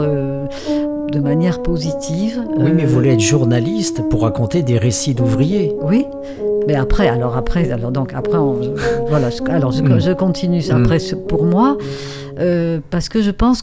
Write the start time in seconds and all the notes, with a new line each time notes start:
0.00 C#4
0.65 D4
1.22 B3
1.84 C#4
2.44 D#4
3.04 E4
3.95 D#4
4.24 C#4
5.18 C4
5.50 G#3
5.76 C#4
6.37 G#3
6.98 A#3
7.56 F#3
8.20 G#3
8.81 A#3
9.39 C4
10.00 C#4
10.64 F#3
11.26 G#3
11.80 C#3